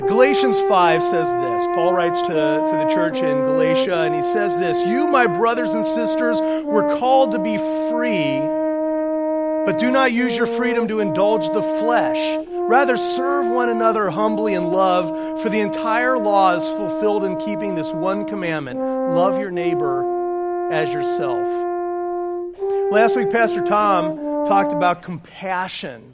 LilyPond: \new Staff \with { instrumentName = "horn" } { \time 4/4 \tempo 4 = 77 g'4 f'2 dis'4 | c'4 f'2 dis'4~ | dis'8 d'8 dis'2.~ | dis'4 ais4 dis'2 |
f'2 dis'2~ | dis'1 | c'4 f'2.~ | f'4 g'4 f'8 dis'8 d'4 | }